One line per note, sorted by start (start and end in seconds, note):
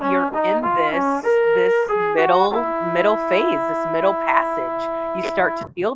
0.00 0.32 C#4
0.34 0.62 D#4
0.62 0.92 F4
0.92 1.23 C#4
1.23 1.86 A#4
1.88 2.17 G#4
2.17 2.49 F#4
2.53 5.67 E4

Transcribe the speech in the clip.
you're in this this middle middle phase this middle passage. You start to feel